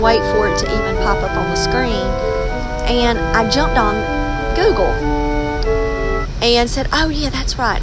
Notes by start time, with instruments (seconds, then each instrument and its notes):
0.00 tuba G3, trombone D4, horn B4, trumpet D5
0.63 trombone C#4, horn A4, trumpet E5
0.92 tuba F#3, trombone D#4, trumpet F#5
1.25 tuba E3, trombone E4, horn G4, trumpet G5
1.87 tuba B3, horn C5, trumpet F#5
2.20 tuba A3
2.49 tuba B3, trombone D#4, horn B4
3.12 tuba E3, trombone E4, trumpet G5
3.77 tuba E4
4.06 tuba D4
4.35 tuba C#4, horn A4
4.98 tuba D4, trombone D4, trumpet F#5
5.61 tuba A3, trombone C#4, trumpet E5
5.93 horn G4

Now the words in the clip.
wait for it to even pop up on the screen. And I jumped on Google and said, Oh, yeah, that's right.